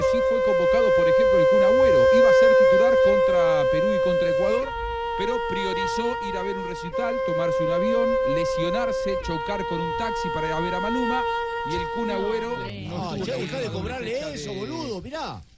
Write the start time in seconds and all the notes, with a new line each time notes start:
0.00 C5
4.63 A#4
6.91 C5
9.22 A#4